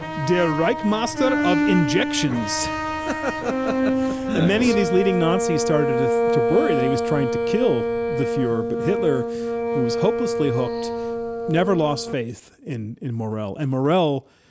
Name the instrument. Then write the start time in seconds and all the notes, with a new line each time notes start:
double bass
0.00 D#4
1.14 D4
2.33 D#4
3.44 C4
4.65 A#3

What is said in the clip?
Der Reichmaster of Injections. and many of these leading Nazis started to, to worry that he was trying to kill the Fuhrer, but Hitler, who was hopelessly hooked, never lost faith in in Morell, and Morell